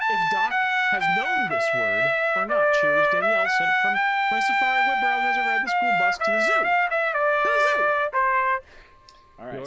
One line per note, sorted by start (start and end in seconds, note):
0.00 0.49 A5
0.50 0.99 F#5
1.00 1.24 G5
1.24 1.49 F#5
1.50 2.48 E5
2.49 3.21 D5
3.21 3.45 E5
3.45 3.95 F#5
3.95 5.66 G5
5.66 6.15 F5
6.20 6.64 E5
6.64 6.88 F5
6.90 7.13 E5
7.13 8.12 D5
8.13 8.62 C5